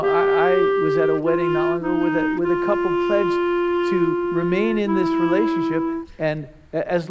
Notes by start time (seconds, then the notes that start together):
0.00 G4
1.23 F4
1.79 D#4
2.41 F4
4.84 E4